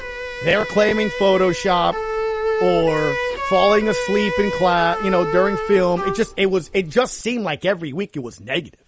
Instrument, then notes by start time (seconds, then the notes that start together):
viola
0.00 B4
1.91 A4
2.87 B4
3.36 C#5
3.80 B4
4.74 A4
5.97 G4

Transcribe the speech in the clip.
they're claiming Photoshop, or falling asleep in class, you know, during film. It just, it was, it just seemed like every week it was negative.